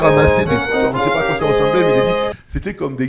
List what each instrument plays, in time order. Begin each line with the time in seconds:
0.00 tuba G#3, trombone D#4, horn C5, violin G#5
0.45 tuba A#3, trombone C#4, horn A#4, violin F#5
0.71 tuba C4, trombone D#4
0.93 tuba C#4, trombone F4, horn G#4, violin F5
1.17 trombone G4, horn A#4
1.39 tuba G#3, trombone G#4, horn C5, violin D#5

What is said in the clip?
ramasser des. On ne sait pas à quoi ça ressemblait, mais il a dit c'était comme des